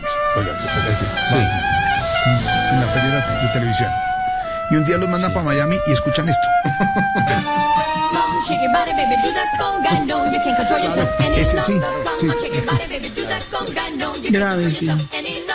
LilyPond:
\new Staff \with { instrumentName = "flute" } { \time 4/4 \tempo 4 = 149 d''4 e''2 fis''4 | g''4 e''4 fis''4 e''4~ | e''4 fis''2 e''4~ | e''4. d''2 f''8~ |
f''8 g''2 a''4 ais''8~ | ais''4 f''4 g''4 gis''4 | g''4 f''2 dis''4~ | dis''4 c''4 ais'2 | }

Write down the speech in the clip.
mire. Decir, en la feria de, de televisión. Y un día los mandan para Miami y escuchan esto. Ese sí, sí, sí, Grave, sí.